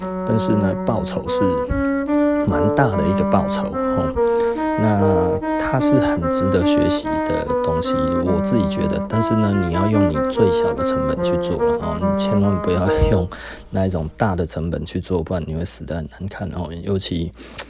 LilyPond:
\new Staff \with { instrumentName = "bassoon" } { \time 4/4 \tempo 4 = 145 fis2. b4 | cis'4 d'4 d4 g4~ | g4 c'4 ais4 dis'4 | dis4 dis'4 d'4 c'4 |
d'4 dis'4 b4 c'4 | g2 e'4 f'8 e'8 | d'8 c'8 ais4 c'4 f4 | ais8 gis8 g4 gis4 dis4 | }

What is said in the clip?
但是呢，报酬是蛮大的一个报酬吼。那它是很值得学习的东西，我自己觉得。但是呢，你要用你最小的成本去做了哦，你千万不要用那一种大的成本去做，不然你会死的很难看哦，尤其。